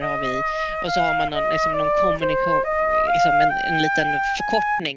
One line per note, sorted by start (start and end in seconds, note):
0.00 0.86 D#5
0.86 1.30 F5
1.32 1.73 D#5
1.73 2.17 D5
2.20 2.64 C5
2.64 3.07 D#5
3.07 3.49 F5
3.49 4.36 G5
4.37 4.80 G#5